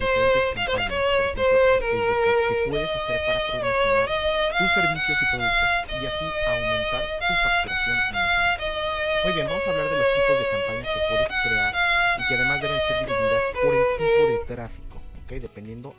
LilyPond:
\new Staff \with { instrumentName = "violin" } { \time 4/4 \tempo 4 = 133 c''4~ c''16 f''16 c''16 f''16 cis''4 c''4 | ais'2 dis''2 | cis''4 dis''4 f''4 fis''4 | f''4 dis''2. |
f''4 fis''4 f''4 dis''4~ | dis''4 cis''2. | dis''4 fis''4 f''4 fis''4 | dis''4 cis''4 b'4 ais'4 | }